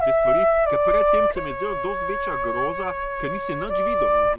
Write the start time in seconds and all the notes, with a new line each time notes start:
0.00 E5
0.66 D5
1.35 C#5
3.68 D5